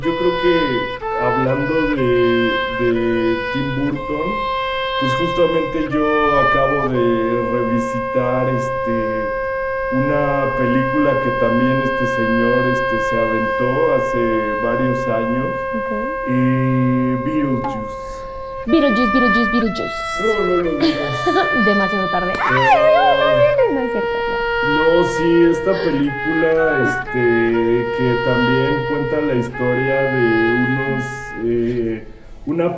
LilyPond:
\new Staff \with { instrumentName = "oboe" } { \time 4/4 \tempo 4 = 61 b'4 a'8 b'8 c''4 b'4 | c''2 d''4 c''4~ | c''1~ | c''1~ |
c''2. d''4 | e''4 d''2 c''4 | ais'2~ ais'8 gis'8 fis'8 gis'8 | ais'2 gis'2 | }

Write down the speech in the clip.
yo creo que hablando de, de Tim Burton, pues justamente yo acabo de revisitar este, una película que también este señor este, se aventó hace varios años, y Beetlejuice. Beetlejuice, Beetlejuice, Beetlejuice. No, no lo digas. Demasiado tarde. ¡Ay, No. no viene! No es cierto, ya. No, sí, esta película, este, que también cuenta la historia de unos, eh, una